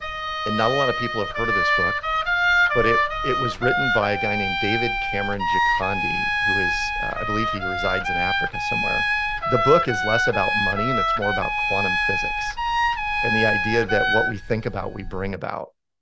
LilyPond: \new Staff \with { instrumentName = "oboe" } { \time 4/4 \tempo 4 = 134 dis''2. d''4~ | d''8 dis''8 f''4 d''4 dis''4 | f''4 g''2. | ais''4 gis''2. |
dis''4 f''4 g''4 gis''4~ | gis''4 e''4 fis''4 gis''4 | e''4 fis''8 gis''2~ gis''8 | ais''4 gis''2 fis''4 | }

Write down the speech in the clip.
And not a lot of people have heard of this book, but it it was written by a guy named David Cameron Gikandi, who is uh, I believe he resides in Africa somewhere. The book is less about money and it's more about quantum physics and the idea that what we think about we bring about